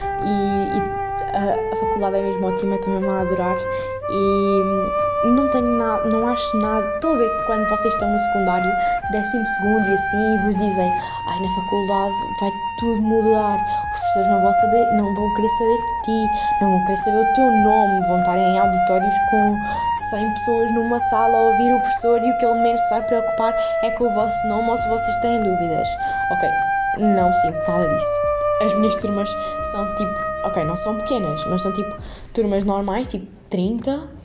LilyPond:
\new Staff \with { instrumentName = "flute" } { \time 4/4 \tempo 4 = 60 g'4. a'8 ais'4 c''4 | d''2. dis''4 | f''4 g''4. gis''8 ais''4~ | ais''4 gis''4 f''4 ais''4 |
gis''4 g''4 f''4 g''8 gis''16 ais''16 | gis''4 g''4 f''4 e''4 | f''2 g''4 f''8 dis''8 | d''4 dis''2. | }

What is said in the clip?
e, e a, a, faculdade é mesmo ótima, estou mesmo a adorar e não tenho nada, não acho nada. Estão a ver que quando vocês estão no secundário, décimo segundo e assim, e vos dizem, ai, na faculdade vai tudo mudar, os professores não vão saber, não vão querer saber de ti, não vão querer saber o teu nome, vão estar em auditórios com 100 pessoas numa sala a ouvir o professor e o que ele menos se vai preocupar é com o vosso nome ou se vocês têm dúvidas. Ok, não sinto nada disso as minhas turmas são tipo, ok, não são pequenas, mas são tipo turmas normais, tipo 30